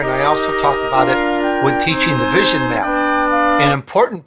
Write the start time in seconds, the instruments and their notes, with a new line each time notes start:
0.00 bassoon D#4, clarinet G4, oboe A#4, flute D#5
0.93 bassoon D4, clarinet F4, flute F5
1.42 flute G5
1.86 bassoon C4, clarinet D#4, oboe C5, flute G#5
2.81 bassoon B3, clarinet D4, oboe D5, flute G5
3.30 flute F5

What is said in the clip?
and I also talk about it when teaching the vision map. An important